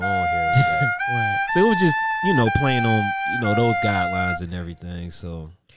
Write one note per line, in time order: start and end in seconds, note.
0.00 0.98 F5
0.98 1.47 G5
1.47 2.45 A5
2.45 3.43 G5
3.43 4.42 F5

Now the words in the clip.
own hair with that. right. so it was just, you know, playing on, you know, those guidelines and everything. So